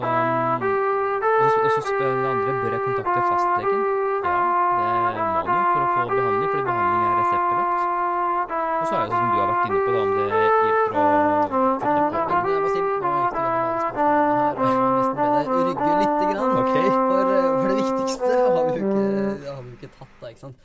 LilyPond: \new Staff \with { instrumentName = "trombone" } { \time 4/4 \tempo 4 = 99 e'4 g'4 a'4 g'4~ | g'4 f'4 g'4 f'4~ | f'8 e'8 f'4 g'4 f'4~ | f'2 e'4 f'4 |
g'4 a'4 d'4 c'8 d'8 | e'16 f'16 g'4 f'8 e'4 d'4 | c'4 d'8 c'8 d'4 c'4~ | c'2 b4 g4 | }